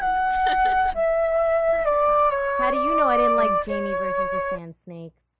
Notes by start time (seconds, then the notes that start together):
0.00 F#5
0.94 E5
1.85 D5
2.31 C#5
2.72 D5
3.67 C#5